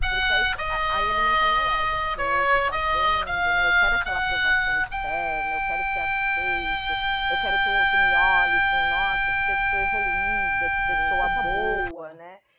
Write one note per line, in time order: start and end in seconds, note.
0.01 0.56 F#5
0.58 2.17 D#5
2.17 2.71 C#5
2.71 3.25 D#5
3.26 4.05 F5
4.05 4.86 F#5
4.91 11.91 G5